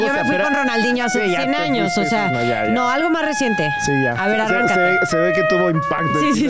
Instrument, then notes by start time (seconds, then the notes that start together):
trumpet
0.00 G#5
0.98 F#5
1.28 F5
3.20 G#5
4.15 F#5
4.47 F5
5.10 D#5
5.74 C#5